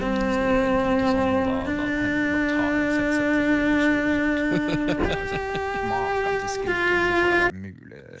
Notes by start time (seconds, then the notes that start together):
0.00 C4
1.65 D4
5.04 G4
6.67 F4